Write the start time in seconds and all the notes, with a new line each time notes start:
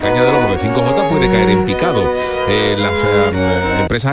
0.00 B3 D#4 F#4 B4
0.54 A#3 C#4 C#5
0.83 G#4
1.09 F#3 F#4 A#4
1.66 B3 B4 D#5
2.23 A#3
2.77 G#3 G#4 F5
3.31 A#3 C#4 A#4 F#5
3.61 C4 D#4